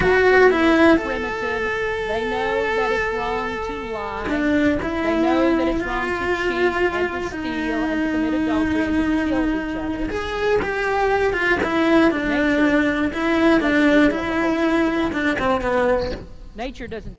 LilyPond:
\new Staff \with { instrumentName = "cello" } { \time 4/4 \tempo 4 = 119 fis'4 e'4 a'2~ | a'1~ | a'8 d'4 e'2 f'8~ | f'2~ f'8 dis'4.~ |
dis'1 | gis'4 g'4. f'8 e'4 | d'2 e'4 d'4 | e'2 d'8 c'8 b4 | }